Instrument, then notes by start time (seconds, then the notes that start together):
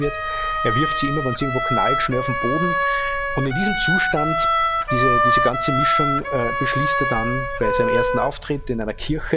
oboe
0.00 D#5
1.39 E5
2.10 C#5
3.49 F#5
4.15 E5
4.87 D5
5.52 E5
6.23 C#5
7.61 B4